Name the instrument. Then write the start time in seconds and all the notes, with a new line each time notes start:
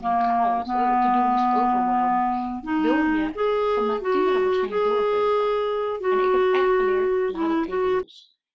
clarinet
0.00 A#3
0.65 B3
2.63 D#4
3.34 G#4
4.01 F#4
4.68 G#4
6.00 F#4
7.32 E4
7.68 F#4